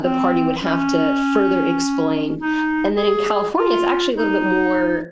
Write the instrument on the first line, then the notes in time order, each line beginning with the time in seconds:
clarinet
0.00 C4
0.60 C#4
2.37 D#4
2.93 G#4
3.54 F4
4.13 D#4